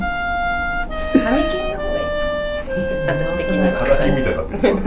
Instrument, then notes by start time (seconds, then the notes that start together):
clarinet
0.00 F5
0.88 D#5
1.76 D5
2.66 C5